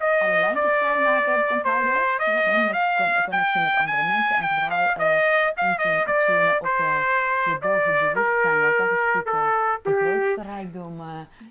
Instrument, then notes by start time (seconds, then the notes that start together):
trumpet
0.00 D#5
0.55 D5
1.64 C5
2.19 D#5
2.73 F5
3.31 G5
3.87 G#5
4.42 G5
4.70 F5
4.98 D#5
5.57 F5
5.78 D#5
6.07 D5
6.64 C5
7.61 D5
8.15 A#4
9.25 A4
9.85 G4